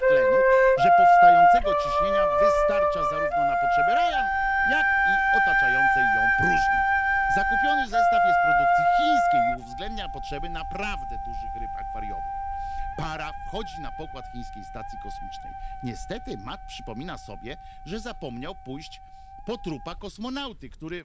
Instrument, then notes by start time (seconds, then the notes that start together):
flute
0.00 C5
0.77 F5
1.63 D5
3.30 F5
4.12 G5
7.92 F5
9.55 G5